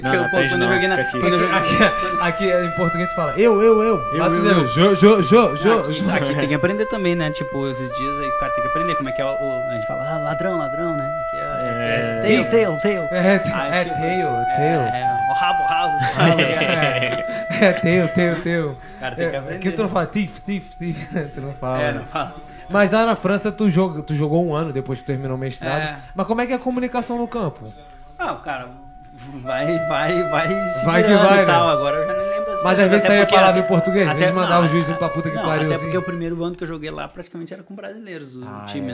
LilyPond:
\new Staff \with { instrumentName = "flute" } { \time 4/4 \tempo 4 = 53 g''4 d''4 e''4 d''4~ | d''4 c''2 d''4 | e''1~ | e''16 fis''4 g''4 e''4.~ e''16~ |
e''16 fis''2.~ fis''8.~ | fis''1~ | fis''2 e''4. d''8~ | d''4 e''4 cis''2 | }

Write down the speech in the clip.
Porque não eu, pô, quando eu joguei na... aqui. Quando eu Aqui, aqui, aqui, em português tu fala eu, eu, eu. Lá Eu, tu eu, eu. jo, jo, jo, jo, Aqui, jo. aqui tem que aprender também, né? Tipo, esses dias aí o cara tem que aprender como é que é o. a gente fala, ah, ladrão, ladrão, né? Aqui é. é, É. tail, tail, tail. É, é tipo, tail, é, tail. É, o rabo, rabo. rabo É, é teu, teu, Cara, tem que É, aprender. que tu não fala tif, tif, tif. Tu não fala. É, né? não fala. Mas lá na França tu, joga, tu jogou um ano depois que terminou o mestrado. É. Mas como é que é a comunicação no campo? Ah, o cara vai, vai, vai se Vai que vai, e tal. né? Agora eu já nem lembro as Mas às vezes saía palavra em até- português, às até- vezes mandava o juiz é- pra puta que não, pariu, Até assim. porque o primeiro ano que eu joguei lá praticamente era com brasileiros do time, é,